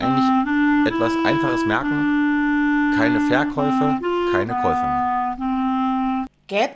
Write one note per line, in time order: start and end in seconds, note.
0.00 0.44 C4
0.44 0.89 D4
0.89 1.79 E4
1.80 3.55 D4
3.55 4.00 C4
4.00 4.45 F4
4.47 5.36 B3
5.37 6.26 C4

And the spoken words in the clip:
eigentlich etwas Einfaches merken. Keine Verkäufe, keine Käufe mehr. Gäbe